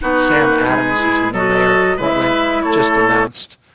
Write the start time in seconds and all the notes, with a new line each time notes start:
0.01 B3 D#4 F#4 B4
0.32 A#3
0.67 G#3 G#4
0.98 E4
1.32 F#3 F#4 A4 D#5
1.97 G#3 E4 B4 E5
2.62 A3 A4 C#5